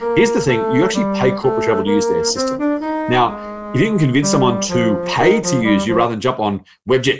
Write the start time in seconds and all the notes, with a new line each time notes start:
0.00 A#3
0.47 A3
0.93 G3
1.41 A3
1.85 A#3
2.35 C4
2.58 D4
2.80 D#4
3.26 G#3
4.21 G3
4.68 F3
5.18 D#3
5.42 F3
5.63 G3
5.88 F3